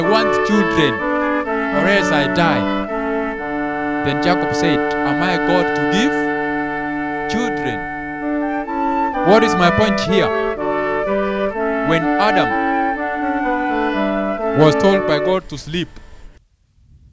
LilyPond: <<
  \new Staff \with { instrumentName = "flute" } { \time 4/4 \tempo 4 = 125 d''4 cis''4 d''4 e''4 | d''8 e''2~ e''8 fis''4~ | fis''1~ | fis''1~ |
fis''4. g''8 a''4 g''8 fis''8 | e''2 d''2 | e''4 fis''4 g''4 fis''4~ | fis''4 e''4. d''4. | }
  \new Staff \with { instrumentName = "oboe" } { \time 4/4 a'2~ a'8 gis'8 a'4~ | a'4 b'4 a'2~ | a'1~ | a'1~ |
a'2. d''4~ | d''4 cis''4 a'4 b'4 | a'1 | b'2 a'2 | }
  \new Staff \with { instrumentName = "clarinet" } { \time 4/4 fis'4 e'4 d'4 cis'4 | d'2 cis'4 d'4~ | d'1~ | d'1~ |
d'2 e'4 d'4 | b'4 a'8 g'8 fis'4 g'4 | cis'4 d'4 e'4 d'4~ | d'2 cis'4 fis'4 | }
  \new Staff \with { instrumentName = "bassoon" } { \time 4/4 d4 a4 b4 a8 g8 | fis4 g4 a4 d4~ | d1~ | d1~ |
d4 d'4 cis'4 b8 a8 | g4 a4 d4 g4 | a4 d'4 cis'4 d'8 cis'8 | b8 a8 g4 a4 d4 | }
>>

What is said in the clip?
want children or else I die then Jacob said am I God to give children what is my point here when Adam was told by God to sleep